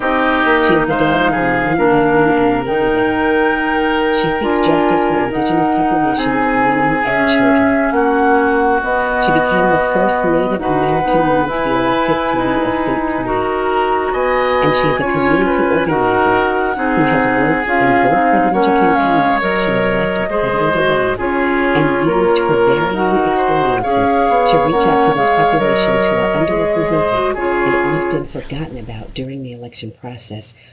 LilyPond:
<<
  \new Staff \with { instrumentName = "flute" } { \time 4/4 \tempo 4 = 68 dis''4 f''2 g''4~ | g''4 gis''4 fis''4 gis''4 | e''4 fis''4 dis''2 | fis''4 gis''2 ais''4 |
gis''2 fis''2 | f''4 fis''8 f''8 dis''2 | cis''2 fis''4 f''4 | fis''8 f''8 dis''2 cis''4 | }
  \new Staff \with { instrumentName = "oboe" } { \time 4/4 g'4 c''8 gis'8 ais'2~ | ais'2. gis'4~ | gis'4 fis'2. | b'2. ais'4 |
dis''4 cis''8 b'8 ais'4 gis'4~ | gis'4 cis''2 c''4 | gis'4 ais'4. c''8 cis''4~ | cis''2~ cis''8 c''8 gis'4 | }
  \new Staff \with { instrumentName = "clarinet" } { \time 4/4 dis'2 d'4 dis'4~ | dis'4 f'4 dis'2 | cis'2 b2 | fis'8 dis'8 e'2 fis'4~ |
fis'4 f'4 fis'4 dis'4 | f'8 dis'8 cis'4 ais'4 gis'8 fis'8 | f'2 fis'4 gis'4 | cis'8 gis'8 ais'4 gis'8. fis'16 f'4 | }
  \new Staff \with { instrumentName = "bassoon" } { \time 4/4 c'8 ais8 gis8 f8 ais4 dis4~ | dis4 d'4 dis'4 c'4 | cis'4 ais4 b2 | dis'8 b8 e'4 dis'2 |
b4 cis'4 dis'4 c'4 | cis'8 c'8 ais8 gis8 fis4 gis4 | cis'4 ais4 dis'4 cis'8 b8 | ais8 gis8 fis4 gis4 cis4 | }
>>